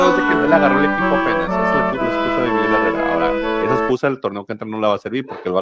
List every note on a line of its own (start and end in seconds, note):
0.00 0.25 B3
0.00 0.97 D4
0.00 0.48 F#4
0.00 0.98 B4
0.26 0.49 A3
0.49 0.98 G3
0.49 1.49 G4
0.97 1.22 F#3
0.97 1.47 E4
0.97 1.46 C#5
1.26 1.45 E3
1.45 1.95 F#3
1.45 1.95 A3
1.45 1.93 A4
1.45 1.95 D5
1.93 2.47 G#3
1.93 3.92 E4
1.93 2.42 B4
1.93 2.45 E5
2.45 2.92 A3
2.45 2.94 A4
2.45 2.94 C#5
2.92 3.40 G#3
2.92 3.18 G#4
2.92 3.43 B4
3.18 3.66 B4
3.40 3.90 A3
3.40 3.92 C#5
3.66 3.90 A4